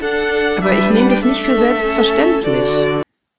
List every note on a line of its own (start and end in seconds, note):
0.00 0.61 D4
0.00 1.82 D4
0.00 0.61 A4
0.00 0.61 F#5
0.61 1.21 G3
0.61 1.22 B4
0.61 0.92 E5
0.95 1.09 F#5
1.09 1.22 G5
1.21 2.42 A3
1.21 3.03 A4
1.21 2.43 E5
1.82 2.42 C#4
2.43 3.03 D3
2.43 3.03 F#4
2.43 3.03 D5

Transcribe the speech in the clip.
aber ich nehme das nicht für selbstverständlich.